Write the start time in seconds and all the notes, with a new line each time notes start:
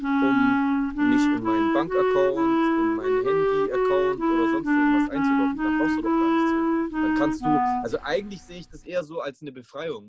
0.00 C#4
0.93 D4
1.41 E4
1.86 F#4
2.32 E4
3.00 F#4
3.23 G4
3.69 F#4
4.17 E4
4.62 D4
5.10 C#4
5.54 D#4
6.01 E4
6.89 D#4
7.40 B3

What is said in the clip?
um mich in meinen Bankaccount, in meinen Handy-Account oder sonst irgendwas einzuloggen? Dann brauchst du doch gar nichts mehr. Dann kannst du, also eigentlich sehe ich das eher so als eine Befreiung.